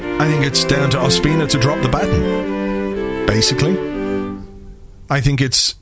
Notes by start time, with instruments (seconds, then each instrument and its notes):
0.00 cello A#2, viola D4, violin F4 A#4
0.47 cello E3, viola C4, violin G4 C5
0.95 cello F3, violin F4 A4
1.20 cello G3, violin B4
1.46 cello A3, violin E4 C5
1.70 cello G3
1.76 viola B3
1.95 cello F#3, viola A3, violin D4 D5
2.21 violin C5
2.43 viola G3, cello G3, violin B4
2.94 cello C3, violin E4 A4
3.20 viola F#3
3.28 viola E3
3.42 cello D3, viola F#3, violin D4
3.90 cello G2, viola B3, violin G4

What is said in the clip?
I think it's down to Ospina to drop the baton. Basically, I think it's